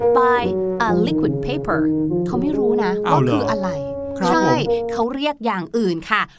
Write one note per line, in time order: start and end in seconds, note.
0.00 0.40 A#3
0.42 0.84 F#3
0.87 1.05 F3
1.05 1.26 D#3
1.26 1.68 C#3
1.69 2.09 D#3
2.09 2.30 F3
2.33 2.52 F#3
2.52 3.36 G#3
3.39 4.21 C#4
4.21 4.64 B3
4.65 5.03 A#3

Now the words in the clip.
buy a liquid paper เขาไม่รู้นะอ้าวว่าเหรอคืออะไรครับใช่ผมเขาเรียกอย่างอื่นค่ะ